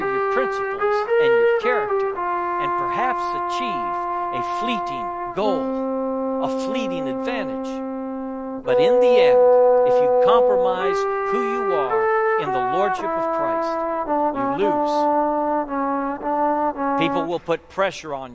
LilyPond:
\new Staff \with { instrumentName = "trombone" } { \time 4/4 \tempo 4 = 111 g'4. gis'8 ais'4 gis'8 g'8 | f'1~ | f'2 c'2~ | c'1 |
b1 | g'2 a'4 fis'4 | e'2 d'8 cis'8 d'4~ | d'4 cis'4 d'4 cis'4 | }